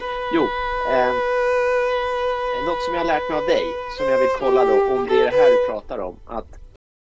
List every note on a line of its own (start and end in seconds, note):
0.00 3.96 B4
3.96 4.40 C5
4.40 5.06 G4
5.08 5.30 A4
5.31 5.75 B4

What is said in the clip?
Jo, eh, något som jag har lärt mig av dig, som jag vill kolla då, om det är det här du pratar om, att